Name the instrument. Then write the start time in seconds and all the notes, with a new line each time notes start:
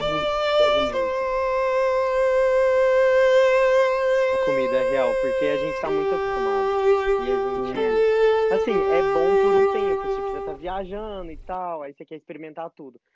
violin
0.00 D5
0.92 C5
5.86 G4
7.75 A4
8.67 G4